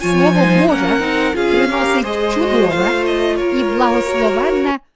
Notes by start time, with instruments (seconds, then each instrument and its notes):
0.00 cello F3, viola F4, violin C#5 G#5
0.34 viola D#4, violin C5
0.67 cello A#3, viola C#4, violin A#4 F#5
0.99 cello C4, viola D#4
1.33 cello C#4, viola F4, violin G#4 F5
1.70 viola G4, violin A#4
2.01 cello G#3, viola G#4, violin C5 D#5
2.38 viola F#4
2.70 cello A3, viola F4, violin F5
3.05 violin D#5
3.36 cello A#3, violin A#4 C#5
4.05 viola F#4